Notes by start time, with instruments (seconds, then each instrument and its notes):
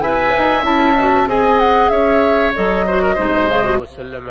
0.00 bassoon E4, clarinet B4, oboe E5, flute G#5
0.37 bassoon D#4
0.62 bassoon C#4, clarinet E4, flute A5
0.97 clarinet F#4
1.26 bassoon C4, clarinet G#4, oboe D#5, flute G#5
1.59 flute F#5
1.89 bassoon C#4, oboe C#5, flute E5
2.54 bassoon F#3, clarinet A4, flute D#5
2.86 clarinet F#4, oboe C5
3.02 oboe A#4
3.14 bassoon G#3, clarinet D#4, oboe C5
3.49 clarinet G#4
3.64 clarinet F#4